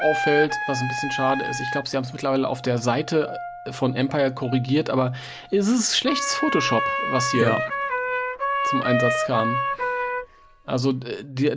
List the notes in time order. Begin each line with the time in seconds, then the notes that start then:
0.00 G5
0.48 G#5
1.86 F5
6.05 C#5
7.44 D#5
7.69 C#5
7.89 B4
8.39 C#5
8.82 D#5
9.31 C#5
9.79 B4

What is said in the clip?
auffällt, was ein bisschen schade ist, ich glaube, sie haben es mittlerweile auf der Seite von Empire korrigiert, aber es ist schlechtes Photoshop, was hier ja. zum Einsatz kam. Also der,